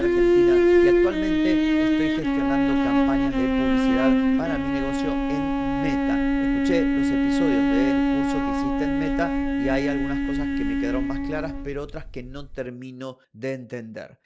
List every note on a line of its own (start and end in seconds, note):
0.00 1.11 F4
1.11 2.22 D#4
2.22 3.31 C#4
3.31 4.42 C4
4.44 11.66 C#4